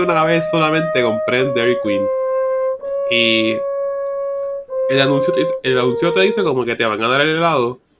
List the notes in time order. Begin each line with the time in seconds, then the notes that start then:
0.00 D#5
1.39 C#5
1.85 C5
2.79 C#5
4.68 C5
5.64 A#4